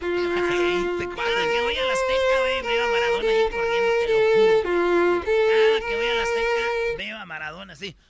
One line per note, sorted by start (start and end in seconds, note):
0.01 1.15 F4
1.15 1.74 A#4
1.75 2.62 C5
2.62 3.20 A#4
3.21 3.50 A4
3.51 4.06 A#4
4.06 4.64 A4
4.64 5.22 F4
5.25 5.80 A4
5.80 6.96 A#4